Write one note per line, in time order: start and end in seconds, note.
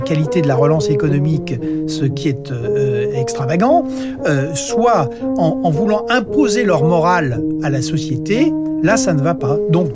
0.00 0.25 C#4
0.25 0.51 B3
0.53 0.77 A#3
0.77 1.03 G#3
1.07 1.32 F#3
1.32 1.57 F3
1.57 2.08 D#3
2.08 2.60 C#3
2.62 3.14 G#3
3.14 3.64 A#3
3.64 4.16 C4
4.18 4.68 C#4
4.68 5.20 A#3
5.20 5.72 C4
5.73 6.26 A#3
6.28 6.76 G#3
6.76 7.29 A#3
7.33 8.34 D#3
8.34 8.86 D#4
8.88 9.38 C4
9.38 9.91 G#3